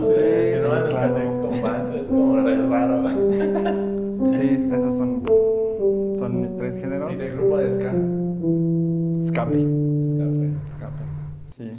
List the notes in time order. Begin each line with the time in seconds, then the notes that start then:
0.00 A3
1.01 B3
2.09 C4
3.13 G3
4.19 C4
4.69 B3
5.26 A3
5.78 G3
6.31 F#3
7.38 G3
7.91 F3
8.40 E3
9.46 D3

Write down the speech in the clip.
Sí, que sí, no van los claro. Con bands, es como raro. Sí, esos son, son mis tres géneros. ¿Y del grupo de ska? Escape, Escape. escape. Sí.